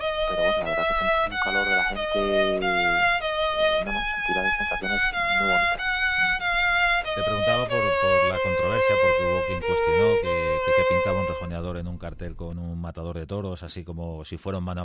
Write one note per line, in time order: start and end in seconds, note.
0.00 0.64 D#5
0.65 1.29 E5
1.31 1.94 F#5
1.95 2.59 D#5
2.61 3.20 F5
3.20 3.84 D#5
3.86 4.82 G#5
4.82 5.12 F#5
5.12 5.76 F5
5.78 6.39 F#5
6.39 7.03 F5
7.04 7.68 D#5
7.69 8.32 C#5
8.32 9.60 C5
9.61 10.22 A#4
10.22 11.50 C5